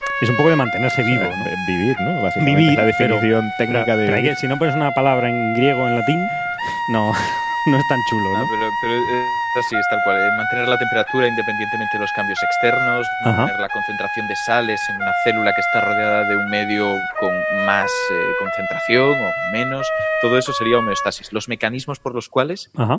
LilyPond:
\new Staff \with { instrumentName = "trumpet" } { \time 4/4 \tempo 4 = 91 cis''4 f''4 gis''4 f''4~ | f''4 fis''2 f''4~ | f''2 ais''2~ | ais''2~ ais''8. f''4 fis''16~ |
fis''8. gis''2 f''4 fis''16~ | fis''8. gis''2 f''4~ f''16~ | f''4 fis''4 dis''4 b'4 | e''2 dis''4 cis''4 | }